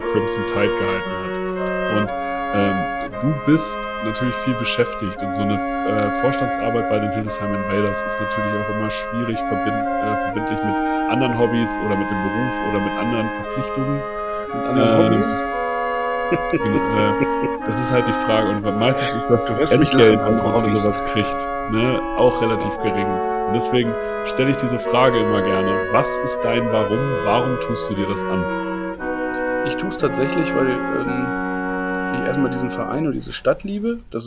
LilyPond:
<<
  \new Staff \with { instrumentName = "flute" } { \time 4/4 \tempo 4 = 58 cis''4. dis''8 f''4 dis''4~ | dis''4 f''2 dis''4~ | dis''4 f''4 g''4 gis''4~ | gis''4 dis''4 f''2 |
ais''4 gis''4 f''2~ | f''4 gis''4 fis''4 e''4~ | e''4 dis''4 cis''2 | b'4 cis''4 ais'2 | }
  \new Staff \with { instrumentName = "oboe" } { \time 4/4 ais'4. c''8 cis''4 c''4~ | c''4 cis''2 c''4~ | c''4 cis''8 c''8 ais'4 c''4~ | c''2 cis''2~ |
cis''4 dis''4 cis''2~ | cis''2. b'4 | cis''4. b'4. ais'4 | fis'4 gis'4 fis'2 | }
  \new Staff \with { instrumentName = "clarinet" } { \time 4/4 f'4 fis'4 gis'2~ | gis'1~ | gis'2 dis'2~ | dis'4 gis'2. |
cis'4 dis'4 gis'2~ | gis'4 e'4 fis'4 gis'4 | fis'4. gis'16 a'16 gis'4 fis'8 e'8 | dis'4 cis'2. | }
  \new Staff \with { instrumentName = "bassoon" } { \time 4/4 ais4 fis4 cis4 gis4~ | gis4 cis'2 gis4~ | gis4 cis'4 dis'4 gis4~ | gis2 cis'4 b4 |
ais4 c'4 cis'2~ | cis'4. b8 a4 gis4 | ais4 b4 e4 fis4 | b,4 f4 fis2 | }
>>